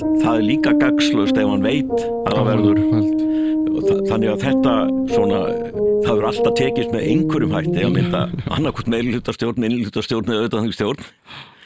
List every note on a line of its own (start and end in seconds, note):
0.00 0.62 D#4
0.62 1.24 D4
1.24 1.88 C4
1.89 2.52 A#3
2.52 3.80 D#4
3.81 4.44 G3
4.44 5.08 C4
5.09 5.73 A#3
5.73 6.35 G#3
6.35 6.99 A#3
7.01 7.63 D#3
7.63 8.27 F3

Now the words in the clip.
það er líka gagslust ef hann veit að það verður. þannig að þetta svona, það verður alltaf tekist með einhverjum hætti að mynda annarkot meilutastjórn, innlutastjórn eða auðvitaðningstjórn